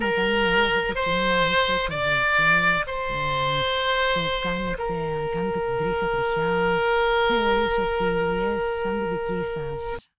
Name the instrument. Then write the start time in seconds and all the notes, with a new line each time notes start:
oboe
0.00 A#4
0.95 C5
1.90 D5
2.86 C5
4.78 A#4